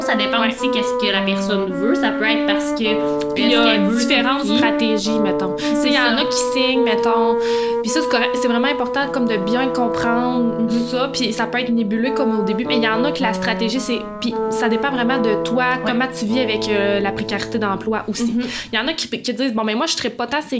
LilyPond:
\new Staff \with { instrumentName = "bassoon" } { \time 4/4 \tempo 4 = 107 c'4 b4 g4 cis'4 | d'4 d4 d'4 cis'4 | d'4 d4 d'4 b4 | ais2 b2 |
e1~ | e4. a4 d8 e8 fis8~ | fis8 gis4 a4 e4.~ | e4 a,2. | }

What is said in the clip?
Ça dépend Ouais. aussi qu'est-ce que la personne veut. Ça peut être parce que. Puis il y a différentes stratégies, mettons. Il y en a qui signent, mettons. Puis ça, c'est vraiment important comme de bien comprendre Mhm. ça. Puis ça peut être nébuleux comme au début, mais il y en a que la stratégie, c'est. Puis ça dépend vraiment de toi, comment tu vis avec euh, la précarité d'emploi aussi. Mhm. Il y en a qui, qui disent, bon, mais moi, je serais pas tant assez